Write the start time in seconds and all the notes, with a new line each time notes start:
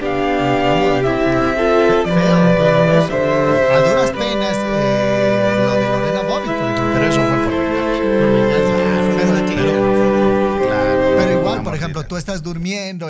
0.00 B3 D4 G4 F5
1.03 C4 E4 E5
1.56 F4 A4
2.04 F3 G4 B4 D5
2.57 E3
3.09 D3 C5 E5
3.61 C3
4.12 G3 B4 D5
6.45 G#3 E4 E5
7.49 A3 A4 C5
8.01 G3
8.55 F#3 D4
9.54 G3 G4 B4
10.58 C3 D#4 C5